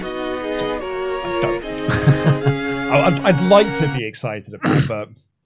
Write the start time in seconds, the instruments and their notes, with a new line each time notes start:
0.00 cello B3, viola D#4, violin F#4 D#5
0.42 violin G#4
0.79 cello A#3, viola F#4, violin A#4 C#5
1.22 viola F4
1.61 cello C4, viola D#4, violin G#4 D#5
2.40 cello C#4, viola C#4, violin F5
3.20 cello A#3, violin A#4 F#5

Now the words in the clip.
I, I, I don't think I'm excited. I- I'd, I'd like to be excited about, but